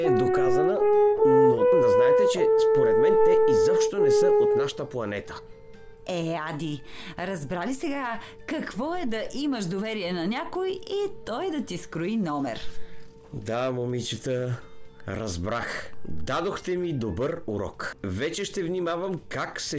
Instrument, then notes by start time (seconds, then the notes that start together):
horn
0.03 F#4
0.76 G#4
1.18 A4
1.57 B4
2.36 A4
3.94 G#4
4.71 A4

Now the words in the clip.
е доказана, но да знаете, че според мен те изобщо не са от нашата планета. Е, Ади, разбрали сега какво е да имаш доверие на някой и той да ти скрои номер? Да, момичета, разбрах. Дадохте ми добър урок. Вече ще внимавам как се